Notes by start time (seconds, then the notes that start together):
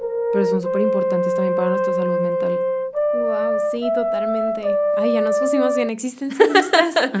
0.00 A#4
0.62 C5
2.93 D5
3.81 E5
4.62 D5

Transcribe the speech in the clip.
pero son súper importantes también para nuestra salud mental. Wow, sí, totalmente. Ay, ya nos pusimos bien existencialistas.